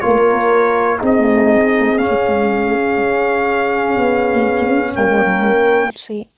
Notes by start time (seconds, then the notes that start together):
0.00 A#3 F4 A#4 C#5
0.98 C4 D#4 G#4
1.05 D#5
1.97 C#4 F5
3.97 B3
4.95 A#3 A#4 G5